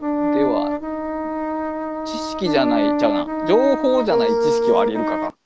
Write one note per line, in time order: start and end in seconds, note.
0.00 0.80 D4
0.80 2.44 D#4
2.44 3.25 D4
3.25 4.08 D#4
4.09 4.91 A#3
4.93 5.30 D#4